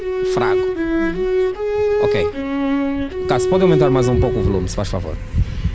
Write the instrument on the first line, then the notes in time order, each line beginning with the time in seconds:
viola
0.00 F#4
0.75 E4
1.13 F#4
1.55 G#4
2.32 C#4
3.10 F#4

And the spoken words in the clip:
fraco. Ok. Cássio, pode aumentar mais um pouco o volume, se faz favor.